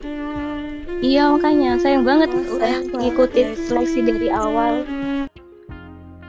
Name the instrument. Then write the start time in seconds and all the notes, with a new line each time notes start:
viola
0.02 D4
0.87 F4
3.07 E4
3.32 D4
3.55 E4
4.41 D4
4.86 C#4